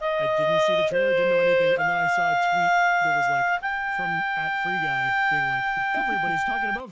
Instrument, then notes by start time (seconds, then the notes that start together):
clarinet
0.00 D#5
0.91 C5
1.77 F5
3.61 G5